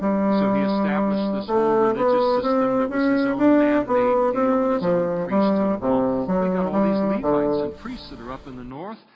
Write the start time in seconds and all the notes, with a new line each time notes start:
0.00 G3
1.46 A3
1.95 B3
2.42 C4
2.89 C#4
3.37 D4
3.87 B3
4.33 C4
4.80 F3
5.30 G3
5.80 C3
6.26 F#3
6.71 G3
7.21 D3